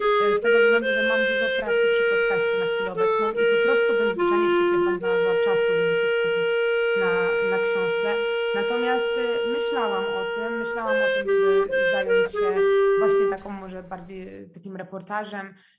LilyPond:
\new Staff \with { instrumentName = "clarinet" } { \time 4/4 \tempo 4 = 144 gis'4 ais'4 c''2 | ais'2. a'4 | ais'2 f'2 | ais'1~ |
ais'1~ | ais'1~ | ais'2 c''4 g'4 | c''4 ais'8 gis'8 g'2 | }